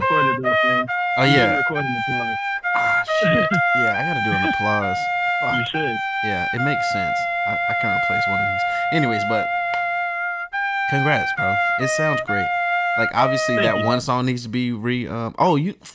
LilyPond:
\new Staff \with { instrumentName = "trumpet" } { \time 4/4 \tempo 4 = 137 c''4 dis''4 f''2 | g''2 f''4 dis''4 | f''4 g''2 f''4~ | f''4 g''2 f''4~ |
f''1~ | f''1 | g''2 f''4 dis''4 | f''2 dis''2 | }